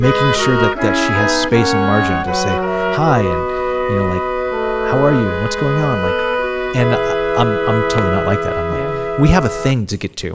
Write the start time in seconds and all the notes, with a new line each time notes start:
0.00 G#3 G#4 B4 D#5
0.35 F#4 A#4
0.74 C#4 E4 G#4 E5
1.11 B3 D#4
1.49 A#3 C#4 C#5 F#5
1.89 G#3
2.23 F#3 F#4 B4
2.61 A#4 E5
3.00 B3 B4 D#5
4.50 A3
5.23 G#3 G#4
6.00 B3 A4
6.38 F#4
6.75 E3 G#4 E5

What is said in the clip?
making sure that that she has space and margin to say hi and you know like how are you and what's going on like and I- I'm I'm totally not like that. I'm like Yeah. we have a thing to get to.